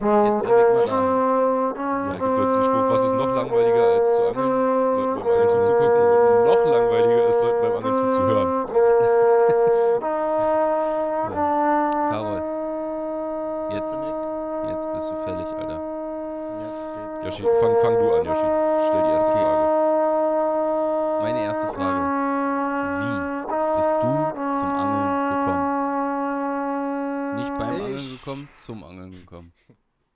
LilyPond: \new Staff \with { instrumentName = "trombone" } { \time 4/4 \tempo 4 = 69 gis8 ais8 c'4 cis'8 c'4. | ais4 c'4 ais2~ | ais4 c'4 ais4. dis'8~ | dis'4 d'4 dis'2~ |
dis'1 | ais4 dis'2.~ | dis'4 cis'2 dis'4 | cis'1 | }